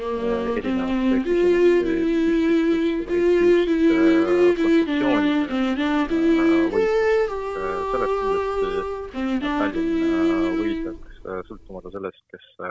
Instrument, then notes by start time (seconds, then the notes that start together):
viola
0.00 A#3
0.63 C4
1.25 F4
1.84 E4
3.09 F4
3.67 E4
4.26 F4
4.56 E4
4.86 D4
5.49 C4
5.77 D4
6.09 E4
6.72 A4
7.27 G4
9.13 C4
9.41 D4
9.74 E4